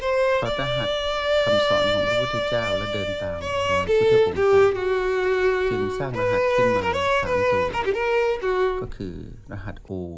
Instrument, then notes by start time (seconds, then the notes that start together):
violin
0.00 C5
0.45 D5
3.40 C#5
3.87 A4
4.36 G4
4.75 F#4
6.14 B4
6.81 A#4
6.93 C#5
7.25 B4
7.73 A#4
7.85 G4
7.94 A#4
8.41 F#4